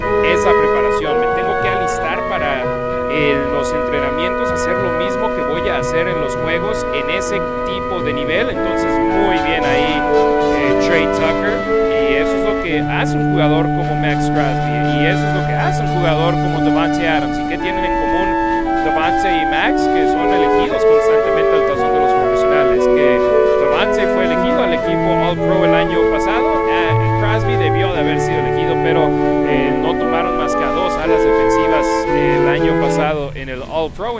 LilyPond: <<
  \new Staff \with { instrumentName = "flute" } { \time 4/4 \tempo 4 = 58 dis''4 fis''4 dis''2~ | dis''1~ | dis''16 e''8 fis''4. e''4.~ e''16~ | e''16 fis''2.~ fis''8.~ |
fis''4 a''4 g''4 fis''4 | e''4 fis''8 e''8 d''4 e''4~ | e''8 d''8 cis''2 a'4~ | a'4 d''4 c''4 b'4 | }
  \new Staff \with { instrumentName = "flute" } { \time 4/4 b'4 cis''4. b'4.~ | b'1~ | b'16 a'4 b'2 a'8.~ | a'1~ |
a'2.~ a'8 b'8 | cis''2 b'2 | a'8 gis'8 a'4. g'8 fis'4~ | fis'4. gis'8 a'4. gis'8 | }
  \new Staff \with { instrumentName = "viola" } { \time 4/4 gis'4 fis'2.~ | fis'1~ | fis'16 e'4 d'2 cis'8.~ | cis'16 d'2.~ d'8.~ |
d'4 e'2 fis'8 gis'8 | a'8 g'8 fis'2 b4 | e'2. d'4~ | d'2 e'4 f'8 e'16 d'16 | }
  \new Staff \with { instrumentName = "tuba" } { \time 4/4 gis4 ais4 b2~ | b1~ | b16 cis'4 b8 a8 g4 a8.~ | a16 d2.~ d8. |
d'4 cis'2 d'4 | a4 ais4 b8 a8 gis8 fis8 | e4 a4 a,4 d4 | d'8 c'8 b4 a4 d8 e8 | }
>>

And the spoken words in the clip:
es la preparación. Me tengo que alistar para en los entrenamientos, hacer lo mismo que voy a hacer en los juegos en ese tipo de nivel. Entonces, muy bien ahí eh, Trey Tucker. Y eso es lo que hace un jugador como Max Crosby. Y eso es lo que hace un jugador como Devante Adams. ¿Y qué tienen en común Devante y Max? Que son elegidos constantemente al tazón de los profesionales. Que Devante fue elegido al equipo All Pro el año pasado. Eh, Crosby debió de haber sido elegido, pero eh, no tomaron más que a dos alas defensivas el año pasado en el All Pro.